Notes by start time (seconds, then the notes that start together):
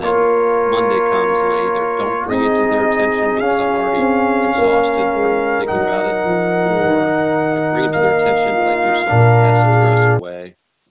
0.00 A#3 F4 A#4 C#5
2.27 C4 D#4 G#4 D#5
3.39 C#4 F5
3.97 C4
4.57 A#3 A#4
5.13 G#3
5.66 F#3 D#4 F#5
6.24 F3
6.81 D#3
7.92 A#3 F5
8.52 F4
9.07 A#2 D4 A#4
9.63 G#4